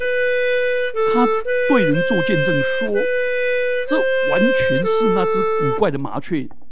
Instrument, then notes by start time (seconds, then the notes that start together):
clarinet
0.00 B4
0.94 A4
1.45 B4
1.93 C5
2.93 B4
3.87 C5
4.83 A4